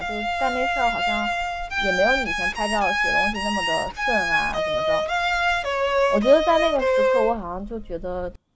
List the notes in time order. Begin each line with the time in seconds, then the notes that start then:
0.00 F5
1.70 G5
2.25 G#5
2.55 A#5
2.81 G#5
3.34 A#5
3.96 G#5
4.53 D#5
5.08 F5
5.63 C#5
6.22 D#5
6.79 C5